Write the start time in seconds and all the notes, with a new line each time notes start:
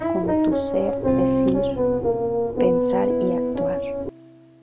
0.00 E4
0.27 D#4
0.50 C#4
1.03 C4
1.53 C#4
1.76 B3
2.03 A#3
2.56 B3
3.55 C#4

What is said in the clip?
con tu ser, decir, pensar y actuar?